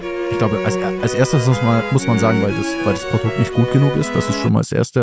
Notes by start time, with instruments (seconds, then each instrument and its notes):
0.00 cello A#3, viola F4, violin A#4 C#5
0.49 cello F#3, viola F#4
0.95 violin B4 D#5
1.03 cello B3
1.25 cello A#3
1.50 cello G#3, viola G#4, violin F5
1.96 cello F#3, viola C#4, violin A#4 F#5
2.47 cello C#4, viola E4, violin C#5 G#5
2.76 cello B3
2.98 cello A#3, viola F#4, violin F#5
3.24 violin E5
3.51 cello B3, violin B4 D#5
4.00 cello G#3, viola B3, violin E5
4.26 viola C#4